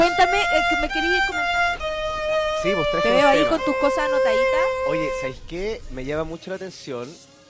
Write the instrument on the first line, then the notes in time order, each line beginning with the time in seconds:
violin
0.00 F5
0.89 G5
1.32 F5
1.79 D#5
2.64 D5
3.57 C5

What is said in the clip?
Cuéntame, eh, que me querías comentar algunas cosas. Sí, pues traje Te veo ahí temas. con tus cosas anotaditas. Oye, ¿sabéis qué? Me llama mucho la atención